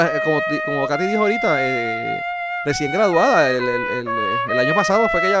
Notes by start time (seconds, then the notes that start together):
0.03 D#5
0.92 F5
2.69 F#5
3.12 D#5
3.59 B4
4.05 C#5
4.47 D#5
4.92 E5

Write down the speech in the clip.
eh, como, como Katy dijo ahorita, recién graduada, el, año pasado fue que ella,